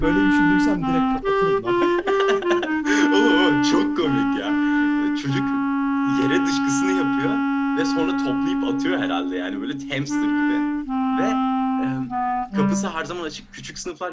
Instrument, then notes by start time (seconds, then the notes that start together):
clarinet
0.01 D4
0.79 C4
1.22 G4
1.62 F4
2.03 G4
2.41 F4
2.62 D#4
2.82 D4
3.99 C#4
4.43 D4
5.23 C#4
10.06 D4
10.85 C4
12.07 B3
12.49 G3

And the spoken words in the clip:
böyle bir şey duysam direkt kapatırım lan. Oğlum çok komik ya. Çocuk yere dışkısını yapıyor ve sonra toplayıp atıyor herhalde yani böyle hamster gibi. Ve e, kapısı her zaman açık. Küçük sınıflar